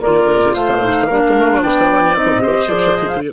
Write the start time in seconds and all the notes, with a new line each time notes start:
0.00 A#3 F4 A#4 D5
0.53 A3 C5 F5
0.80 D#4
1.06 A#3 D4 A#4
1.62 B3 D5 G5
2.14 C4 D#4 D#5
2.42 G4 C5
2.66 F3 G#4 D5
2.96 D#5
3.07 F5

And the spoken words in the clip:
nie obowiązuje stara ustawa, to nowa ustawa niejako w locie przechwytuje